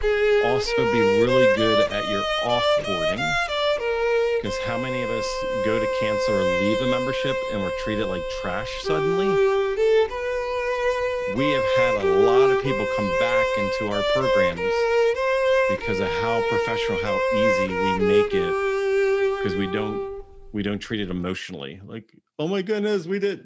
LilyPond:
\new Staff \with { instrumentName = "violin" } { \time 4/4 \tempo 4 = 95 gis'4 ais'4 c''8 d''8 dis''4 | d''8 dis''8 f''8 d''8 ais'4 c''4~ | c''1~ | c''2 g'4. a'8 |
b'2 c''4 g'4 | c''2 d''8 c''8 ais'4 | c''4 ais'2 c''4 | ais'8 gis'8 g'2. | }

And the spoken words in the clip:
Also, be really good at your offboarding because how many of us go to cancel or leave a membership and we're treated like trash suddenly? We have had a lot of people come back into our programs because of how professional, how easy we make it because we don't We don't treat it emotionally like, oh my goodness, we did.